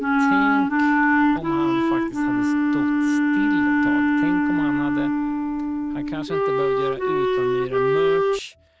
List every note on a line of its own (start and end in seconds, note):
0.00 0.68 C#4
0.68 1.38 D4
1.40 2.10 E4
2.11 6.28 D4
6.28 6.97 G4
6.97 7.66 F#4
7.70 8.39 G4